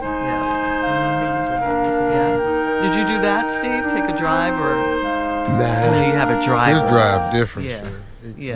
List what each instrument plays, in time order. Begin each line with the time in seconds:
0.00 bassoon G#3, clarinet D#4, oboe C5, flute G#5
0.81 flute F5
1.60 bassoon A#3, clarinet D4, oboe A#4
2.37 clarinet D#4, flute G5
2.63 bassoon D#3
3.41 bassoon D#4
3.82 bassoon D4
4.21 bassoon C4, oboe C5
4.61 bassoon A#3
5.00 bassoon G#3, flute F5
5.79 bassoon A#3, clarinet D4, oboe A#4
6.62 bassoon D#3, clarinet A#3, flute G5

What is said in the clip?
Yep. Yeah. Mhm. Take a drive. Look around. Yep. Did you do that, Steve? Take a drive or? Nah. I Nah. know you have a driver. His drive different, Yeah. sir. It- Yeah.